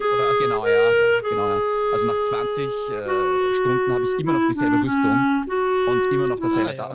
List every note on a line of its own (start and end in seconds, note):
0.00 0.61 G#4
0.62 1.21 A#4
1.21 3.03 G#4
3.05 4.23 F#4
4.23 4.53 E4
4.54 4.84 D4
4.84 5.44 C#4
5.46 6.37 F#4
6.37 6.67 E4